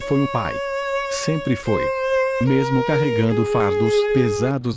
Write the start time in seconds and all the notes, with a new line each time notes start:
0.00 C#5
1.65 C5
2.45 A#4
3.30 G#4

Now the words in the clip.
foi um pai. Sempre foi. Mesmo carregando fardos pesados